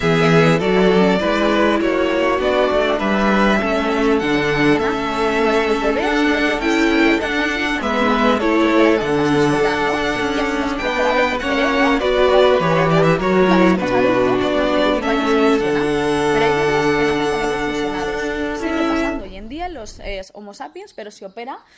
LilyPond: <<
  \new Staff \with { instrumentName = "violin" } { \time 4/4 \tempo 4 = 100 e''4 d''2 cis''4 | d''4 e''2 fis''4 | e''2 fis''4 g''4 | fis''4 e''4 cis''4 fis''4~ |
fis''2 g''4 fis''4 | d''4 cis''8 d''16 e''16 cis''4 b'4 | d''4 e''4 fis''2~ | fis''2. e''4 | }
  \new Staff \with { instrumentName = "violin" } { \time 4/4 gis'4 a'4 b'4 fis'4~ | fis'4 b'4 a'2~ | a'1~ | a'4 b'4 a'2~ |
a'2 b'4 cis''4 | b'2 ais'4 fis'4~ | fis'4 a'2.~ | a'1 | }
  \new Staff \with { instrumentName = "viola" } { \time 4/4 b4 fis'4 e'2 | d'2 cis'4 d'4 | cis'2 d'4 e'4 | d'4 b4 e'4 d'4~ |
d'2. cis'4 | fis'4 g'4 fis'8 e'8 d'4~ | d'4 cis'4 d'2~ | d'2. e'4 | }
  \new Staff \with { instrumentName = "cello" } { \time 4/4 e4 fis4 gis4 ais4 | b8 a8 g4 a4 d4 | a2 d'4 cis'4 | d'4 gis4 a4 d4 |
d'4 cis'4 b4 ais4 | b4 e4 fis4 b,4 | b4 a4 d2~ | d2 d'4 cis'4 | }
>>